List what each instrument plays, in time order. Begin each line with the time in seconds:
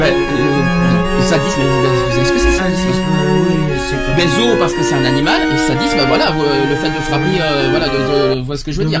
0.00 cello C#3, viola F4, violin C#5 G#5
0.28 cello D#3, viola F#4
0.52 cello F3, viola G#4
1.04 cello F#3, violin A#5
1.33 cello G#3
1.57 cello A#3, viola F#4
1.82 cello C4
2.08 cello C#4, viola F4, violin G#5
2.61 cello F#3, viola F#4, violin A#5
3.68 cello C#4, violin G#5
3.91 violin D#5
4.18 viola F4, violin C#5
4.46 violin B4
4.71 cello D4, violin A#4 A#5
5.22 viola D#4, cello D#4, violin F#5
5.74 cello A#3, viola D4, violin F5
6.25 cello D#3, viola D#4, violin G5
7.32 cello D#4
7.57 cello D4, viola F4
7.84 cello C4, viola G4, violin D#5
8.07 cello A#3, violin D5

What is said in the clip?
Ben, euh, Moi non plus. sadisme, mais ben, vous savez ce que c'est sadisme Sadisme, euh, oui, c'est comme. ben, zoo parce que c'est un animal et sadisme, voilà, euh, le fait de frapper, euh, voilà, de, de, de- voilà ce que je veux de dire.